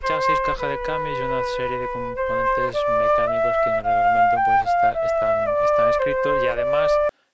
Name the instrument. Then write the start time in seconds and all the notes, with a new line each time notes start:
flute
0.02 C5
0.57 B4
2.16 C5
2.73 D5
3.26 E5
3.83 F5
4.36 G5
4.65 F5
4.93 E5
5.45 D5
5.99 C5
6.55 D5